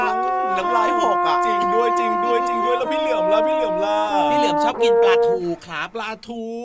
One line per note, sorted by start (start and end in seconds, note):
0.00 0.61 F#4
0.61 2.82 F4
2.84 4.09 D#4
4.09 4.72 D4
4.77 5.40 A#3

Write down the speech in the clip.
โอ้โหน้ำลายหกอะจริงด้วยจริงด้วยจริงด้วยแล้วพี่เหลือมล่ะพี่เหลือมล่ะพี่เหลือมชอบกินปลาทูครับปลาทู